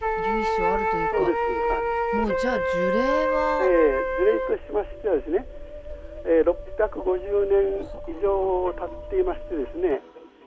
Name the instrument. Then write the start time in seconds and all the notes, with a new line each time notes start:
flute
0.01 A4
1.12 A#4
2.28 C5
4.54 D5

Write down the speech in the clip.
由緒あるというか。そうです、はい、もうじゃあ樹齢は、えー、樹齢としましてはですね、えー、650年以上経っていましてですね。へ